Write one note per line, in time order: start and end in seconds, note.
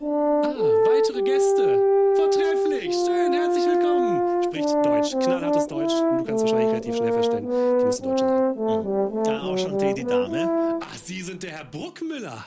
0.00 0.56 D4
0.56 1.12 A4
1.12 2.83 G4
2.83 4.54 F4
4.54 5.10 D4
5.10 5.39 C4
5.39 5.68 D4
5.71 6.24 E4
6.24 6.82 A3
6.84 7.41 A#3
7.41 7.98 B3
8.00 8.55 C4
8.55 8.83 A3
8.83 9.10 G3
9.10 9.38 A3
9.41 9.69 F#3
9.69 9.97 G3
9.98 10.26 B3
10.26 10.84 E4